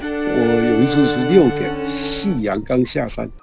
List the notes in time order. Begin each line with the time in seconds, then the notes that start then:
0.00 D4 A4 F#5
0.77 D3
1.60 C#4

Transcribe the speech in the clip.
我有一次是六点，夕阳刚下山，